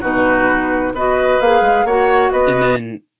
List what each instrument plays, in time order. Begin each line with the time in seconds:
0.00 bassoon B2, clarinet D#4, oboe F#4, flute B4
0.93 bassoon B3, clarinet F#4, oboe B4, flute D#5
1.40 bassoon A#3, clarinet G#4, flute F5
1.61 bassoon G#3
1.84 bassoon A#3, clarinet F#4, oboe C#5, flute F#5
2.31 bassoon B3, oboe B4, flute D#5